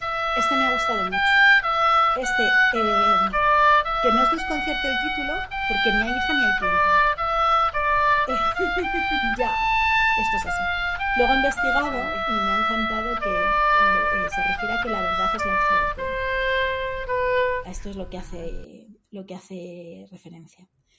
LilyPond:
\new Staff \with { instrumentName = "oboe" } { \time 4/4 \tempo 4 = 109 e''2 g''4 e''4 | fis''4 e''4 d''4 e''4 | fis''2 g''4 fis''4 | d''4 e''4 d''4 e''8 f''8 |
g''4 a''2 f''4 | g''4 f''8 e''2~ e''8 | d''2 g''8 f''8 e''4 | d''4 c''2 b'4 | }